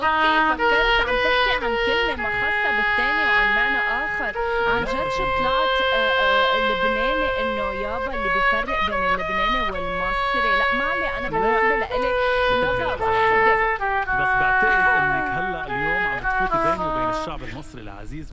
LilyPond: \new Staff \with { instrumentName = "oboe" } { \time 4/4 \tempo 4 = 111 dis'4 ais'4 b'4 ais'4 | gis'1 | ais'4 c''2.~ | c''2. cis''4 |
dis''8 cis''8 dis''4 cis''2~ | cis''4 a'4 b'2 | a'4. g'8 fis'2~ | fis'4 gis'4 fis'8 e'8 dis'4 | }